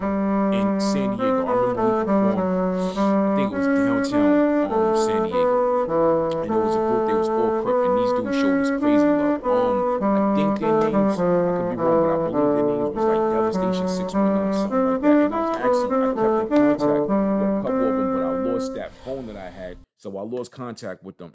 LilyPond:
\new Staff \with { instrumentName = "bassoon" } { \time 4/4 \tempo 4 = 102 g2 c'8 b8 a8 g8 | fis4 g4 cis'4 d'4 | a4 b4 e4 a4~ | a4 b4 cis'4 d'4 |
b4 g4 a8 g8 f4 | e4 d4 a4 fis4 | g4 c'8 d'8 e'8 b8 c'8 a8 | d'8 d8 g4 c'2 | }